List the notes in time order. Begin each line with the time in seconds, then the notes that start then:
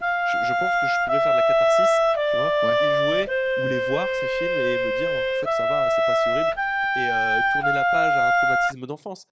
0.00 F5
1.08 E5
2.16 D5
3.27 C5
5.44 E5
6.56 G5
7.62 F5